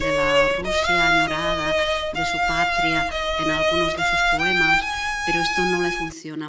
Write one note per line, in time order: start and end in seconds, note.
0.00 0.62 C#5
0.64 0.84 D#5
0.84 1.27 F5
1.27 2.13 D#5
2.14 3.11 F5
3.11 3.96 D#5
3.97 4.38 F5
4.38 4.81 G5
4.81 6.10 G#5